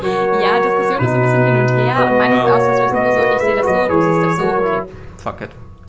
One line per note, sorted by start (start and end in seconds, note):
0.00 0.97 F#3
0.00 1.00 F#4
0.00 0.98 A#4
0.00 0.98 C#5
0.98 1.95 B2
0.98 1.97 D#4
0.98 1.95 F#4
0.98 1.95 B4
1.95 2.41 B3
1.95 3.42 F#4
1.95 2.43 B4
1.95 2.43 D#5
2.41 2.90 A#3
2.41 2.93 C#5
2.48 2.91 C#5
2.90 3.14 B3
2.90 4.37 B4
2.90 3.39 D#5
3.17 3.40 A#3
3.39 3.64 G#3
3.39 3.61 E4
3.39 3.63 E5
3.61 3.89 F#3
3.61 3.86 F#4
3.61 3.89 D#5
3.88 4.37 E3
3.88 4.36 G#4
3.88 4.86 C#5
4.37 4.88 F#3
4.37 4.61 F#4
4.37 4.87 A#4
4.62 4.86 E4